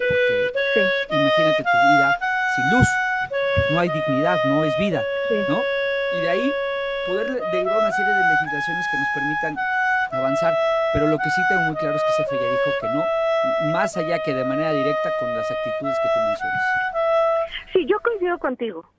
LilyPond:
\new Staff \with { instrumentName = "clarinet" } { \time 4/4 \tempo 4 = 110 b'4 cis''4 dis''4 f''4 | fis''2 cis''4 dis''4~ | dis''4 cis''2.~ | cis''4. dis''8 e''8 fis''4 gis''8~ |
gis''4. fis''4 e''4.~ | e''8 fis''4 dis''4 cis''4 e''8~ | e''4. dis''2~ dis''8~ | dis''4 e''4 fis''4 e''4 | }